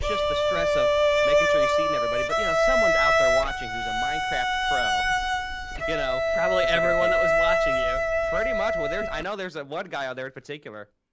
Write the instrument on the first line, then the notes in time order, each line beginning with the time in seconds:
violin
0.02 D5
2.29 E5
3.46 F#5
5.80 E5